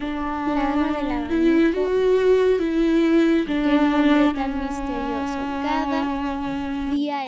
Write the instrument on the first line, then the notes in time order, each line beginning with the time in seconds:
viola
0.00 D4
1.29 E4
1.72 F#4
2.59 E4
3.47 D4
4.34 C#4